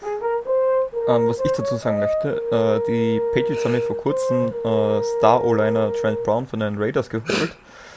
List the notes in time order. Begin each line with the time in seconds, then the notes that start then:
0.01 G#4
0.21 A#4
0.45 C5
0.92 A#4
1.38 C5
1.56 C#5
1.82 D#5
2.30 A#4
4.07 C5
4.51 A#4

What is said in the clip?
Ähm, was ich dazu sagen möchte, äh, die Patriots haben ja vor kurzem äh, Star-O-Liner Trent Brown von den Raiders geholt.